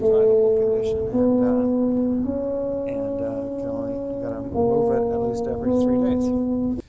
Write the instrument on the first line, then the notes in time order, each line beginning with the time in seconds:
tuba
0.00 A3
1.12 B3
2.24 C#4
4.54 A#3
5.64 B3